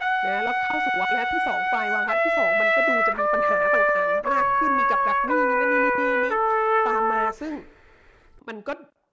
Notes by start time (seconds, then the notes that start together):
0.00 F#5
2.08 E5
3.17 D5
4.24 C#5
5.28 B4
6.30 A4